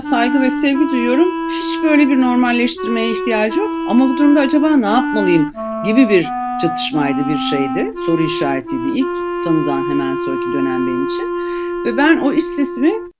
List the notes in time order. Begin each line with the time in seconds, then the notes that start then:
0.02 D4
0.71 E4
2.74 F#4
3.47 E4
4.82 D4
5.53 A3
6.20 B3
6.89 C4
7.92 F4
8.63 E4
8.97 F4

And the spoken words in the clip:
saygı ve sevgi duyuyorum. Hiç böyle bir normalleştirmeye ihtiyacı yok. Ama bu durumda acaba ne yapmalıyım gibi bir çatışmaydı, bir şeydi. Soru işaretiydi ilk tanıdan hemen sonraki dönem benim için. Ve ben o iç sesimi